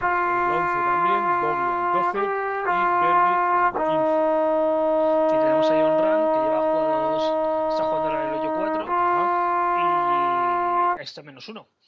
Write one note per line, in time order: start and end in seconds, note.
0.01 2.15 F4
2.15 2.65 G4
2.65 3.72 F4
3.77 8.86 D#4
8.86 10.97 F4